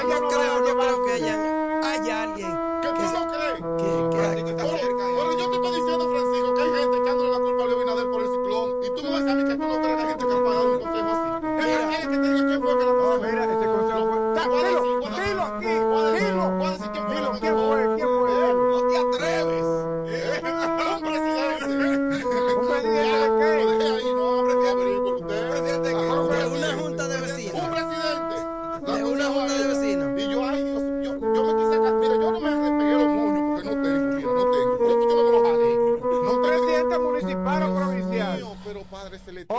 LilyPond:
\new Staff \with { instrumentName = "bassoon" } { \time 4/4 \tempo 4 = 50 b4 dis'4 e'4 e4 | b2.~ b8 cis'8 | dis'8 b8 e'8 dis'8 cis'8 b8 a4 | b8 gis8 a8 fis8 gis8 a8 b4 |
e4 e'8 dis'8 cis'8 b8 a4 | b4 e2 e'4 | cis'2 a4 d'4 | cis'8 b8 ais4 b4 fis4 | }